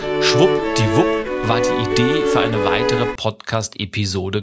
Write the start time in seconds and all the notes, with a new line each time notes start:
0.00 D3 F#4 A4 D5
0.60 A3 E4 C#5
1.24 B3 D4 F#4 B4
1.89 D4 A4
2.23 C#4
2.51 B3 G#4 B4